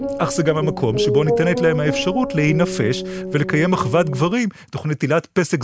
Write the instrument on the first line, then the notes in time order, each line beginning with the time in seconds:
tuba
0.00 C#4
0.59 F#3
0.93 G#3
1.26 A#3
1.54 B3
1.86 C#4
2.46 F#3